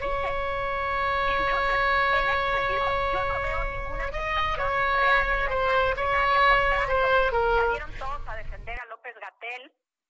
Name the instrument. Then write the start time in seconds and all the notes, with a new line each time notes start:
oboe
0.00 C#5
4.12 D#5
4.57 C#5
5.49 C5
5.96 C#5
6.88 C5
7.32 A#4